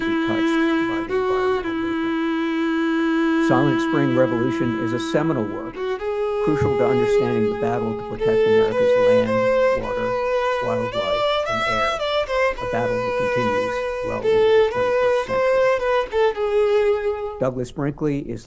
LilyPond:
\new Staff \with { instrumentName = "violin" } { \time 4/4 \tempo 4 = 110 e'2 fis'4 e'4~ | e'1~ | e'2~ e'8 fis'8 gis'4~ | gis'2. a'4 |
b'4 c''4 b'2 | d''4 e''4 d''8 c''8 b'4~ | b'2 a'4 b'4 | c''4 b'8 a'8 gis'2 | }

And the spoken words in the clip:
be touched by the environmental movement. Silent Spring Revolution is a seminal work, crucial to understanding the battle to protect America's land, water, wildlife, and air, a battle that continues well into the 21st century. Douglas Brinkley is